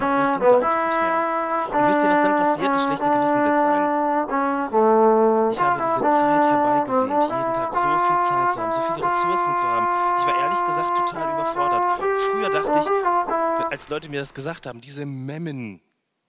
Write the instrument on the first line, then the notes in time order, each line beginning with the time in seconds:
trombone
0.00 C#4
0.40 B3
0.61 E4
1.72 D4
2.58 C#4
2.99 D4
4.30 C#4
4.70 A3
5.57 F4
5.79 E4
6.02 D4
6.87 C4
7.08 D4
7.29 E4
7.74 F4
8.56 E4
9.02 F4
11.14 E4
11.55 F4
12.00 G4
12.66 D4
12.85 G4
13.03 F4
13.29 E4